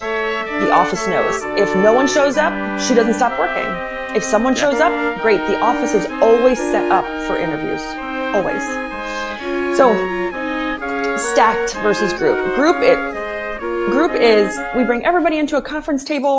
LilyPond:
<<
  \new Staff \with { instrumentName = "trumpet" } { \time 4/4 \tempo 4 = 128 e''4. fis''8 e''4 d''4~ | d''4 b'2 e''4 | dis''2 f''4 g''4~ | g''4 gis''2 g''4~ |
g''2 gis''2~ | gis''4 ais''4 gis''4 f''4 | fis''4 gis''4 fis''4 f''4 | dis''4 cis''4 dis''4 f''4 | }
  \new Staff \with { instrumentName = "oboe" } { \time 4/4 cis''4 d''4 cis''4 a'4~ | a'4 g'2.~ | g'2 ais'2~ | ais'4 c''4 ais'2~ |
ais'4 c''4 gis'4 c''4 | cis''2 dis''4 cis''4~ | cis''4 c''4 ais'8 c''8 cis''4 | c''4 ais'4 gis'2 | }
  \new Staff \with { instrumentName = "viola" } { \time 4/4 a'2~ a'8 g'8 fis'4~ | fis'4 d'2 c'4~ | c'2 d'4 dis'4~ | dis'2 f'4 dis'4~ |
dis'1 | f'4 fis'8 f'8 dis'4 gis'4 | ais'4 dis'8 f'8 fis'4 gis'4~ | gis'4 f'4 dis'4 cis'4 | }
  \new Staff \with { instrumentName = "bassoon" } { \time 4/4 a4 d'4 a4 d4~ | d4 g2 c'4~ | c'2 ais4 dis'4 | d'4 c'4 d'4 dis'4~ |
dis'4 c'4 cis'8 c'8 gis4 | cis'4 fis4 c'4 cis'4 | ais4 gis4 dis'4 cis'4 | gis4 ais4 c'4 cis'4 | }
>>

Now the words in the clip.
The office knows. If no one shows up, she doesn't stop working. If someone yeah. shows up, great. The office is always set up for interviews. Always. So stacked versus group. Group it group is we bring everybody into a conference table.